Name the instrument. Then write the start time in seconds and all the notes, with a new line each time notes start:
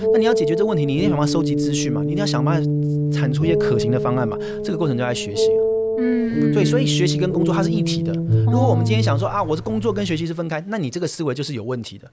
tuba
0.00 A3
0.98 D3
3.41 G#3
5.33 A3
6.33 D3
7.31 E3
8.27 A2